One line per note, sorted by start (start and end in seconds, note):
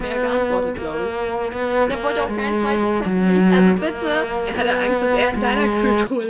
0.00 0.74 B3
0.77 1.52 A#3
1.52 1.90 B3
1.90 2.28 A#3
2.28 3.03 G#3
3.05 3.77 F#3
3.77 4.53 A#3
4.57 5.33 B3
5.35 6.07 G#3